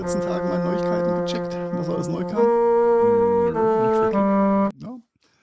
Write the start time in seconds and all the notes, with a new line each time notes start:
0.02 F3
2.35 A#3
3.53 A3
4.11 G3